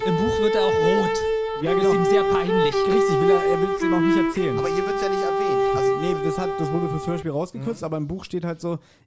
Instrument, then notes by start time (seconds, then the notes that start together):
violin
0.00 A4
1.66 G4
2.47 A4
2.72 G4
3.80 E4
4.37 G4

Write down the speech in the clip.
Im Buch wird er auch rot. Ja, genau. Ist ihm sehr peinlich. Richtig, will er, er will es ihm auch nicht erzählen. Aber hier wird's ja nicht erwähnt. Also, Nee, das hat, das wurde fürs Hörspiel rausgekürzt, aber im Buch steht halt so,